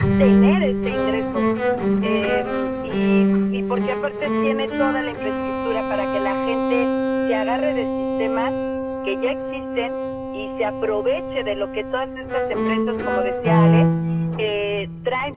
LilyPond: \new Staff \with { instrumentName = "double bass" } { \time 4/4 \tempo 4 = 134 g2 c'4 a8 b8 | g8 a8 b8 c'4 g4.~ | g8 gis4 a4 d'4 c'8~ | c'1~ |
c'1~ | c'1~ | c'2.~ c'8 b8 | a4 b4 e2 | }